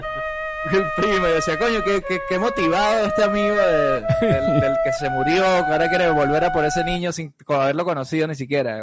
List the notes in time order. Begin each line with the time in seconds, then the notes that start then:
0.01 D#5
2.02 C#5
2.98 D#5
4.00 E5
4.97 F#5